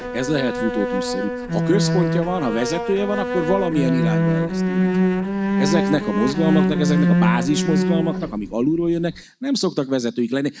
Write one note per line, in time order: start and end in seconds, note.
0.00 1.48 B3
1.48 2.23 E3
2.23 2.97 A#3
2.97 3.72 B3
3.73 4.48 E3
4.48 5.23 F#3
5.23 5.98 G3
5.99 6.34 G#3
6.34 6.71 F#3
6.74 7.46 F3
7.46 8.21 F#3